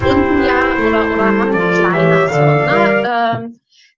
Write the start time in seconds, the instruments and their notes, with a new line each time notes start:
0.00 double bass C4, clarinet E4, horn G4, trumpet C5
0.37 double bass B3
0.76 double bass A3, horn A4
1.16 double bass G3
1.52 double bass F3, clarinet F4, trumpet D5
1.91 double bass E3, clarinet G4, horn C#5, trumpet E5
2.27 double bass D3, clarinet A4, horn D5, trumpet F5
2.68 double bass G3, clarinet A#4